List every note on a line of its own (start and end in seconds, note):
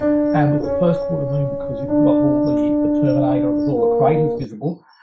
0.00 0.62 D4
0.63 1.88 C#4
1.88 3.76 D4
3.76 4.39 A#3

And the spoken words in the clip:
And with the first quarter moon, because you've got all the, the terminator with all the craters visible,